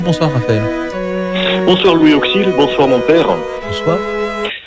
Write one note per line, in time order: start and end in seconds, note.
0.00 0.90 B3
0.00 0.48 D#4
0.00 1.34 B4
0.00 0.92 D#5
0.48 0.91 E4
0.91 1.80 F#3
0.91 3.60 F#4
0.91 1.82 C#5
1.37 1.80 A#4
1.80 2.70 B3
1.80 4.49 B4
1.80 3.60 D#5
2.72 3.61 A#3
3.60 4.49 G#3
3.60 4.49 G#4
3.60 4.49 E5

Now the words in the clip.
Bonsoir, Raphaël. Bonsoir, Louis Auxil. Bonsoir, mon père. Bonsoir.